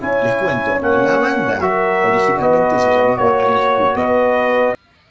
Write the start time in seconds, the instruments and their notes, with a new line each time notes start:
0.00 tuba C#4, trombone E4, horn C#5, trumpet G#5
0.78 tuba A#3, trombone C#4, trumpet F#5
1.59 tuba F#3, trombone F#4, horn A#4, trumpet E5
2.37 tuba B3, horn B4, trumpet D#5
3.17 tuba A#3, horn C#5, trumpet C#5
3.94 tuba B3, horn B4, trumpet D#5